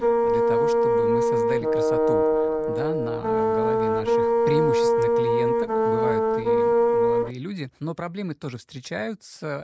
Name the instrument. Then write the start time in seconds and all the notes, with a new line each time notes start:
bassoon
0.00 A#3
1.60 D#3
3.22 A3
4.04 A#3
5.66 A3
6.43 A#3